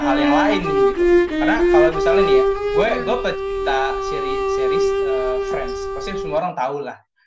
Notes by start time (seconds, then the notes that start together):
0.00 D4
0.63 G4
0.96 F4
1.29 D#4
1.58 F4
1.93 G4
2.55 G#4
2.89 G4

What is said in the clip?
hal yang lain nih gitu. Karena kalau misalnya nih ya, gue Hmm. gue pecinta seri series uh, Friends, pasti semua orang tahu lah.